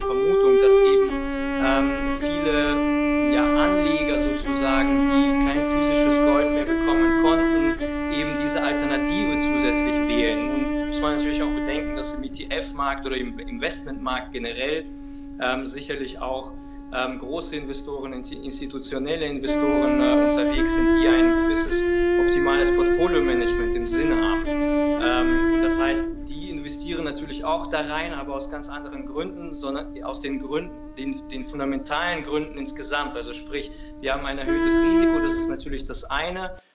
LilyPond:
\new Staff \with { instrumentName = "viola" } { \time 4/4 \tempo 4 = 54 g'4 cis'4 d'2 | cis'4 d'4 e'4 d'4~ | d'2. cis'4~ | cis'1~ |
cis'4. d'4 e'4 f'8~ | f'4. e'8 d'8 e'4 d'8~ | d'1~ | d'2. e'4 | }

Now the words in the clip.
Vermutung, dass eben ähm, viele ja, Anleger sozusagen, die kein physisches Gold mehr bekommen konnten, eben diese Alternative zusätzlich wählen. Nun muss man natürlich auch bedenken, dass im ETF-Markt oder im Investmentmarkt generell ähm, sicherlich auch ähm, große Investoren, institutionelle Investoren äh, unterwegs sind, die ein gewisses optimales Portfolio-Management im Sinne haben. Ähm, das heißt, die investieren natürlich auch da rein, aber aus ganz anderen Gründen, sondern aus den Gründen, den, den fundamentalen Gründen insgesamt. Also sprich, wir haben ein erhöhtes Risiko, das ist natürlich das eine,